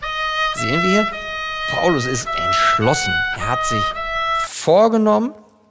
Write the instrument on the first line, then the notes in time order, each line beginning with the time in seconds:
oboe
0.02 D#5
0.56 E5
1.12 D#5
2.25 E5
2.80 F#5
3.39 D#5
3.94 E5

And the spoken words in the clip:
Sehen wir hier, Paulus ist entschlossen. Er hat sich vorgenommen